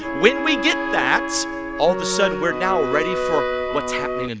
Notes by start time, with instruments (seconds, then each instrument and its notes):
0.00 bassoon C#3, clarinet E4, oboe G#4, flute C#5
1.84 bassoon F#3, clarinet F#4, oboe A#4
2.44 bassoon B2, oboe B4, flute D#5
3.05 bassoon B3
3.68 bassoon B2